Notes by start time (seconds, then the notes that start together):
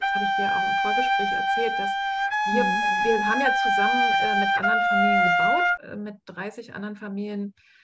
0.01 G5
2.30 G#5
3.44 G5
4.62 F5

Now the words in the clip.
Das habe ich dir auch im Vorgespräch erzählt, dass wir, mhm. wir haben ja zusammen äh, mit anderen Familien gebaut, äh, mit 30 anderen Familien